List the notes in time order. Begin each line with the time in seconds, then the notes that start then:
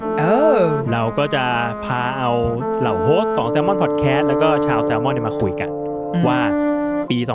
0.00 A3
0.86 G#3
2.59 A3
3.42 D3
6.21 D4